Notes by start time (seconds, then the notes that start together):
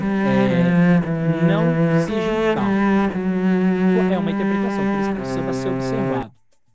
0.00 G3
0.50 F3
1.04 E3
2.08 A3
2.57 G3
3.13 F#3
4.13 G3
5.17 C3